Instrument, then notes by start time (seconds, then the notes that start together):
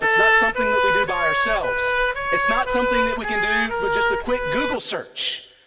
oboe
0.00 A4
0.55 B4
1.06 C#5
1.62 B4
2.14 C#5
2.65 B4
3.22 G#4
3.69 A#4
4.27 B4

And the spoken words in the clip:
It's not something that we do by ourselves, it's not something that we can do with just a quick Google search.